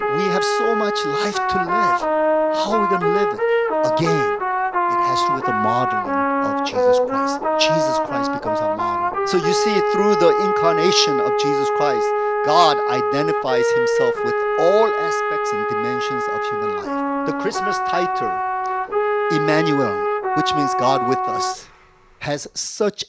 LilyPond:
\new Staff \with { instrumentName = "trombone" } { \time 4/4 \tempo 4 = 89 gis'2 fis'8 f'8 dis'4 | f'8 gis'8 ais'8 dis'8 gis'8 fis'8 f'4 | fis'4 cis'4 b8 cis'8 dis'4 | cis'8 dis'8 f'8 g'8 gis'2~ |
gis'1 | ais'4 gis'2.~ | gis'4 cis'4 fis'2 | gis'2 fis'2 | }